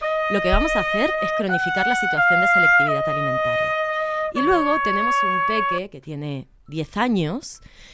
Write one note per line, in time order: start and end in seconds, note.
0.01 1.45 D#5
1.48 2.17 F#5
2.17 2.88 F5
2.88 4.32 D#5
4.35 5.78 C#5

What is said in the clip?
lo que vamos a hacer es cronificar la situación de selectividad alimentaria. Y luego tenemos un peque que tiene 10 años